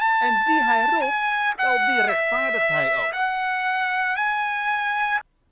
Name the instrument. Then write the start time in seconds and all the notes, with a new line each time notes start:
trumpet
0.00 A5
1.01 G#5
1.58 F#5
2.08 E5
3.12 F#5
4.16 G#5